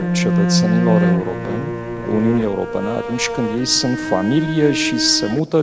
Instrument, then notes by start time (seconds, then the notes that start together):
cello
0.00 F3
1.22 A#2
2.42 A#3
3.58 D#4